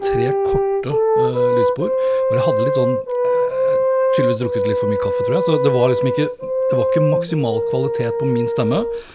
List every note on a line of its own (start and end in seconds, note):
0.00 0.85 G4
0.89 1.32 A4
1.32 1.76 B4
1.78 3.06 C5
3.06 3.49 B4
3.49 4.38 C5
4.40 6.38 B4
6.39 7.27 C5
7.28 9.04 A#4